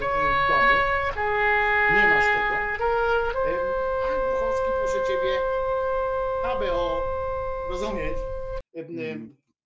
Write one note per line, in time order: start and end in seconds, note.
0.00 1.11 C#5
1.15 2.79 G#4
2.79 3.34 A#4
3.34 8.61 C5